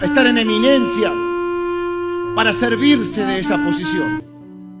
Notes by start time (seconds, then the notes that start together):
0.01 D4
0.43 F4
3.16 C4
3.42 D4
3.80 D#4